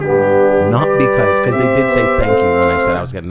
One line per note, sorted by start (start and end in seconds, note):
0.00 1.50 G3
0.00 0.76 B3
0.00 0.76 D4
0.00 0.74 G4
0.76 2.25 G4
0.76 1.50 B4
0.76 1.51 D5
1.50 1.88 C4
1.50 2.98 C5
1.50 2.21 E5
1.88 2.25 B3
2.21 2.98 A3
2.21 2.98 C4
2.21 2.95 F5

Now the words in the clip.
Uh, Not because, because they did say thank you when I said I was getting